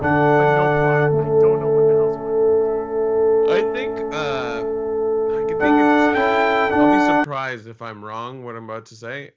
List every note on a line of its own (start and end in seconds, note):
0.00 1.11 D3
0.00 1.11 D4
0.00 7.24 A4
0.00 1.12 F#5
1.11 5.60 A3
1.11 5.59 C#4
1.11 5.59 E5
5.59 6.15 D4
5.59 6.14 D4
5.59 6.14 F#5
6.14 6.70 C#4
6.14 6.70 E4
6.14 6.70 G5
6.70 7.24 D4
6.70 7.24 F#5